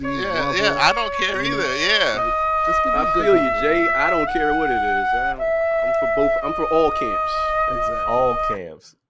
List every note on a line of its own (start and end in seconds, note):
0.03 2.15 C#5
2.15 3.21 D#5
3.21 4.27 E5
4.27 5.34 F#5
5.38 6.41 E5
6.41 8.55 D#5